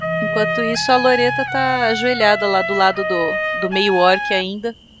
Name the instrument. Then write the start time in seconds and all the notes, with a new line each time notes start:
trumpet
0.00 D#5
0.74 G#5
1.47 F#5
2.20 E5
2.95 D#5
3.70 G#5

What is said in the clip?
Enquanto isso, a Loreta tá ajoelhada lá do lado do, do meio orc ainda.